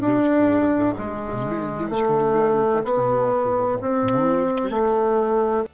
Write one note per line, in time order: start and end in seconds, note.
0.00 0.94 D4
0.98 1.89 G#3
1.89 2.83 A3
2.84 3.78 B3
3.81 4.70 C4
4.70 5.64 A3